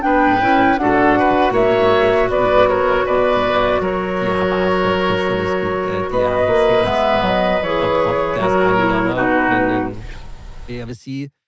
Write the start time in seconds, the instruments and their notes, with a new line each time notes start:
0.00 bassoon B3, clarinet D4, oboe B4, flute G5
0.40 bassoon C#4, clarinet E4
0.77 bassoon D4, clarinet F#4, oboe A4, flute F#5
1.19 oboe B4
1.51 bassoon A#3, oboe C#5, flute E5
2.29 bassoon B3, oboe B4, flute D5
2.68 oboe A#4, flute C#5
3.05 bassoon B2, oboe B4, flute D5
3.80 bassoon F#3, oboe A#4, flute C#5
6.10 bassoon B3, oboe B4, flute D#5
6.47 bassoon A#3
6.83 bassoon G#3, clarinet B3, flute E5
7.22 bassoon F#3, flute D#5
7.61 bassoon E3, clarinet G#4, flute C#5
8.38 bassoon F#3, clarinet F#4, oboe A#4
8.77 clarinet E4
9.13 bassoon B2, clarinet D#4, oboe F#4, flute B4